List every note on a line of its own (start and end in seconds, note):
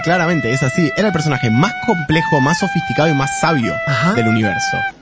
0.00 1.03 E5
1.05 2.07 F#5
2.10 2.59 A5
2.59 3.62 G5
3.62 4.13 E5
4.14 4.39 F5
4.42 4.91 G5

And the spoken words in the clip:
claramente, es así. Era el personaje más complejo, más sofisticado y más sabio del universo